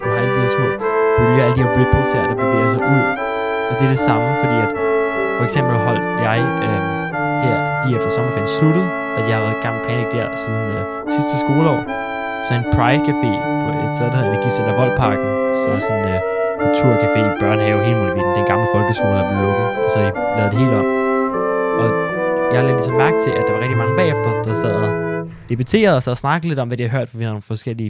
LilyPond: <<
  \new Staff \with { instrumentName = "trumpet" } { \time 4/4 \tempo 4 = 76 d''4 c''4 d''4 e''8 f''8 | g''4 f''4 e''4 d''4 | g''4 f''4 e''2~ | e''2 fis''4 g''4 |
fis''2 g''4 e''4~ | e''4 f''4 g''4 a''4 | g''4. f''8 e''4 d''4~ | d''4 c''2 b'4 | }
  \new Staff \with { instrumentName = "horn" } { \time 4/4 b'4 a'4 g'2 | a'1 | ais'4 a'2.~ | a'1~ |
a'2 b'4 c''4 | e''4 d''4 c''2 | d''8 b'8 c''8 d''8 g'4 a'4 | e'2 a'4 gis'4 | }
  \new Staff \with { instrumentName = "trombone" } { \time 4/4 g'4 e'4 d'4 c'8 d'8 | e'4 d'4 cis'4 d'4 | cis'4 d'4 cis'2~ | cis'2 d'4 e'4 |
d'2. g'4 | a'8 ais'8 a'4 g'4 f'4 | d'8 f'8 e'8 d'8 c'2 | b4 a8 b8 c'8 d'8 e'4 | }
  \new Staff \with { instrumentName = "tuba" } { \time 4/4 g4 a4 b4 c'4 | cis'4 d'4 a8 g8 f4 | e4 d4 a2~ | a2 d'4 cis'4 |
d'4 d4 g4 c'4 | cis'4 d'4 e'4 f'4 | b8 g8 a8 b8 c'4 fis8 e8 | fis8 gis8 a4 a,4 e4 | }
>>